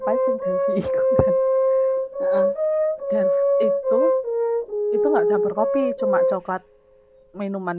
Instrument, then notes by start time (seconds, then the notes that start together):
horn
0.00 C5
0.39 C#5
0.83 C5
2.12 C#5
2.55 D#5
2.98 C#5
3.82 C5
4.23 A#4
4.68 G#4
5.54 C#5
5.98 C5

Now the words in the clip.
pahit sing Delvi iku kan. Heeh. Delv itu itu nggak campur kopi, cuma coklat minuman